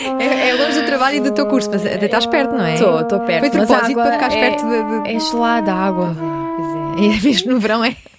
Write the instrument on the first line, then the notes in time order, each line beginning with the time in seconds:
saxophone
0.00 C4
0.52 A#3
1.05 G#3
2.05 A#3
4.07 D4
5.09 D#4
6.13 E4